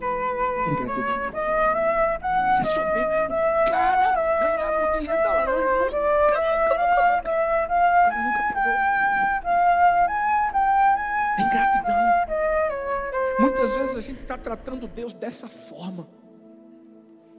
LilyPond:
\new Staff \with { instrumentName = "flute" } { \time 4/4 \tempo 4 = 137 b'2 cis''4 dis''4 | e''4 fis''4 dis''4. e''8~ | e''8 fis''4 e''4 dis''4 e''8~ | e''8 c''4 d''4 e''4 f''8~ |
f''8 e''4 f''4 gis''4 g''8~ | g''4. f''4. gis''4 | g''4 gis''4 g''4 f''4 | dis''4 cis''4 c''2 | }